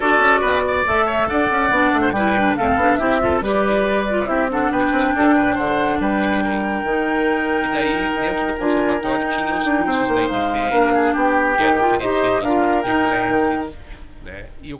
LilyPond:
<<
  \new Staff \with { instrumentName = "flute" } { \time 4/4 \tempo 4 = 140 d''2 e''4 fis''4~ | fis''4 g''4 f''4 e''4 | d''2 e''8 fis''8 g''4~ | g''4 fis''4 g''2~ |
g''1 | gis''4 g''2. | f''2 g''2 | dis''4 f''4 g''2 | }
  \new Staff \with { instrumentName = "oboe" } { \time 4/4 a'4 b'8 d''4 cis''8 d''4~ | d''8. c''16 b'4 a'4 g'8 a'8 | b'2 g'8 a'8 b'4 | a'8 b'8 c''4 b'4 ais'4~ |
ais'1~ | ais'2. c''4~ | c''4 ais'8 gis'8 g'2 | c''4 ais'2. | }
  \new Staff \with { instrumentName = "clarinet" } { \time 4/4 fis'2 a'2 | d'4 e'8 d'8 c'8 d'8 e'8 f'8 | g'4. f'8 e'8 d'4.~ | d'1 |
dis'1 | f'4 dis'2.~ | dis'4 d'2 dis'8 f'8 | g'4 f'4 dis'2 | }
  \new Staff \with { instrumentName = "bassoon" } { \time 4/4 d'8 cis'8 b4 a4 d'8 cis'8 | b8 a8 g4 a8 b8 c'4 | g2 c'4 b8 c'8 | d'4 d4 g2 |
dis2. dis'4 | d'4 dis'4. d'8 c'8 ais8 | gis4 ais4 b4 dis4 | dis'4 d'4 dis'4 dis4 | }
>>